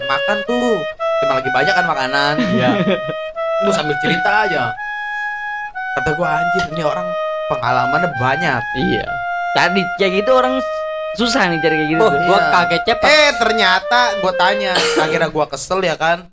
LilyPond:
\new Staff \with { instrumentName = "clarinet" } { \time 4/4 \tempo 4 = 126 cis''4 dis''4 e''4 fis''4 | dis''2. e''4 | fis''2 gis''2 | fis''4 f''4 dis''2 |
f''4 g''4 gis''8 g''8 f''4~ | f''4 dis''2~ dis''8 f''8 | g''4 f''2 dis''4 | f''4 d''4 c''4 ais'4 | }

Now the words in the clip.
makan tuh. Cuma lagi banyak kan makanan. Iya. gue sambil cerita aja. Kata gue anjir ini orang pengalamannya banyak. Iya. Tadi kayak gitu orang susah nih cari kayak gitu. Oh, tuh. gua Iya. kagetnya pas Eh ternyata gue tanya, akhirnya gue kesel ya kan.